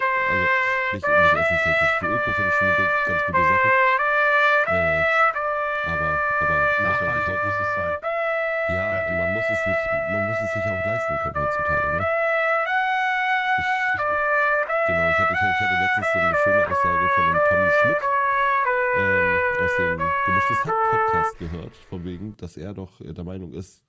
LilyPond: \new Staff \with { instrumentName = "trumpet" } { \time 4/4 \tempo 4 = 90 c''4. d''8 e''4 d''4~ | d''4 c''4 d''4 e''4 | d''1 | e''1~ |
e''4 d''4 e''4 fis''4~ | fis''4 d''4 e''4 fis''4 | e''8 d''8 cis''4 d''4 cis''4 | b'2 cis''4 a'4 | }